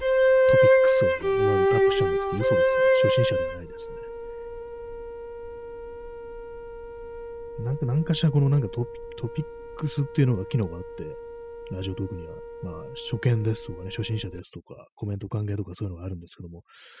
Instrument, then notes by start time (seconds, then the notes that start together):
violin
0.00 C5
1.21 G4
2.39 C5
3.59 A#4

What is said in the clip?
トピックスをね、思わずタップしたんですけど、嘘ですね。初心者ではないですね。なんか、なんかしらこのなんかトピックスっていうのが機能があって、ラジオトークには、まあ、初見ですとかね、初心者ですとか、コメント歓迎とかそういうのがあるんですけども、